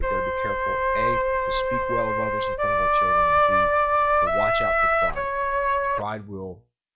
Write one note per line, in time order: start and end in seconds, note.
0.02 2.58 C5
2.58 4.26 D5
4.26 5.12 E5
5.14 6.00 C#5